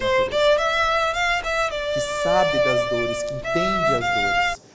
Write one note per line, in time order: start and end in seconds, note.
0.00 0.29 C5
0.31 0.58 D5
0.58 1.13 E5
1.13 1.42 F5
1.43 1.70 E5
1.70 3.42 D5
3.43 4.01 E5
4.01 4.55 F5